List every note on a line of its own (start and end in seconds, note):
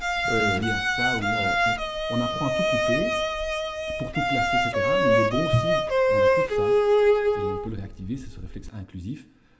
0.00 0.59 F5
0.62 1.21 F#5
1.21 1.77 F5
1.77 4.12 D#5
4.14 4.73 F5
4.73 5.30 C#5
5.30 5.89 D#5
5.89 6.48 C5
6.48 7.66 G#4